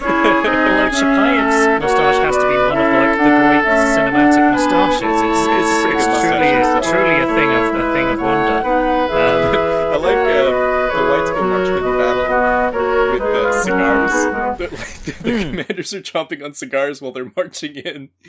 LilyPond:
<<
  \new Staff \with { instrumentName = "flute" } { \time 4/4 \tempo 4 = 132 cis''4 dis''4 e''2 | fis''4 d''4 e''4 fis''4 | e''4 fis''4 gis''4 a''4~ | a''4 fis''2 e''4~ |
e''2 fis''2 | e''2 fis''8 e''8 dis''4 | cis''2 dis''2 | cis''4 b'4 ais'4 gis'8 ais'16 b'16 | }
  \new Staff \with { instrumentName = "oboe" } { \time 4/4 gis'2. a'4 | cis''4 b'4 a'2~ | a'2 b'4 cis''4~ | cis''2 b'8 a'8 gis'4 |
cis''4 b'4 cis''4 b'4~ | b'2 cis''4 b'4~ | b'4 ais'4 b'4 fis'4 | ais'4 dis'8 f'8 fis'2 | }
  \new Staff \with { instrumentName = "clarinet" } { \time 4/4 e'4 dis'4 cis'2 | fis'2 e'4 d'4 | a4 d'2 e'4~ | e'2 dis'4 e'4~ |
e'2. dis'4 | gis'2 fis'2 | gis'4 fis'2 b4 | fis'4 gis'4 cis'4 dis'8 b8 | }
  \new Staff \with { instrumentName = "bassoon" } { \time 4/4 cis'4 c'4 cis'4 a4 | ais4 b4 cis'4 d'4 | cis'4 d'4 b4 a4~ | a2 b4 e4 |
a4 gis4 a4 b4 | e2 ais4 b4 | e4 fis4 b,4 b4 | ais4 gis4 fis8 gis8 b8 gis8 | }
>>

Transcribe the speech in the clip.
although Chapayev's mustache has to be one of the like the great cinematic mustaches. It's it's, a pretty it's good mustache truly a, truly a thing of a thing of wonder. Um, I like uh, the whites go marching into battle with uh, cigars. The, like, the, the commanders are chomping on cigars while they're marching in,